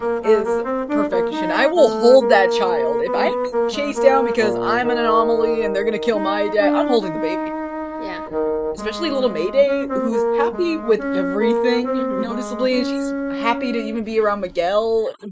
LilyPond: \new Staff \with { instrumentName = "bassoon" } { \time 4/4 \tempo 4 = 137 ais8 a8 ais8 c'8 d'8 ais8 dis'4 | a4 ais2 b4 | ais8 gis8 ais4 ais,4 dis4~ | dis2 dis'4 d'4 |
dis'2. dis4 | gis2 cis'8 c'8 ais4 | gis4 cis'4 ais4 c'4 | gis4 cis'2. | }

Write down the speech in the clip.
is perfection. I will hold that child. If Mm-hmm. I'm chased down because I'm an anomaly and they're gonna kill my dad, I'm holding the baby. Yeah, Especially little Mayday, who's happy with everything Mhm. noticeably, and she's happy to even be around Miguel.